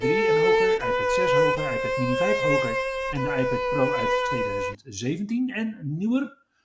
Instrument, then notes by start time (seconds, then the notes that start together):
violin
0.00 A4
0.80 B4
1.56 C5
3.15 B4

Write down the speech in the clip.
3 en hoger, iPad 6 hoger, iPad Mini 5 hoger en de iPad Pro uit 2017 en nieuwer.